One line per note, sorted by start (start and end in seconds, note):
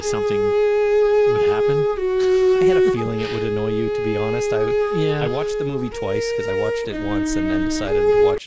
0.00 1.97 G#4
1.97 2.95 F#4
2.96 5.91 G#4
5.92 6.90 A#4
6.91 7.86 D#4
7.86 8.35 G#4